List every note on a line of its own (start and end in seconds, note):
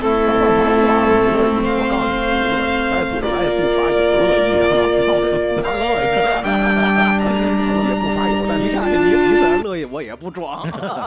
0.00 3.22 A3
0.00 3.20 C4
0.00 1.63 E4
0.00 1.61 A4
1.63 3.23 C5
1.63 3.22 F5
3.22 6.43 A#3
3.22 5.64 F4
3.22 5.64 A#4
3.22 5.62 D5
5.64 6.44 A#4
5.64 9.63 D5
5.64 6.43 F5
6.43 8.83 G3
6.43 8.44 D4
6.43 7.19 G5
7.19 8.79 A#5
8.44 8.81 D#4
8.81 9.63 D4
8.81 9.61 F4
8.81 9.62 A5